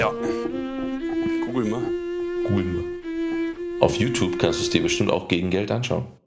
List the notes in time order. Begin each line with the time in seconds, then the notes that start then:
0.00 A#3
0.50 C4
1.00 E4
1.49 F4
3.03 E4
3.56 F4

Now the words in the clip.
Ja. Google mal. Google mal. Auf YouTube kannst du es dir bestimmt auch gegen Geld anschauen.